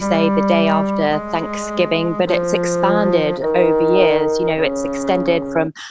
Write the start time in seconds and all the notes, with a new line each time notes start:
0.00 G3
1.10 G#3
2.26 F3
3.40 D#3
4.55 C#3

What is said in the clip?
say, the day after Thanksgiving, but it's expanded over years. You know, it's extended from